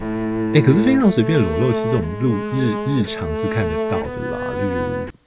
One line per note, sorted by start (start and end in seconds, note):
0.00 0.99 A2
1.02 2.02 A3
2.02 3.04 G#3
3.05 4.04 A3
4.04 5.06 B3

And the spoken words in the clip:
哎、可是非常随便的裸露，其实我们日日日常是看得到的啦。例如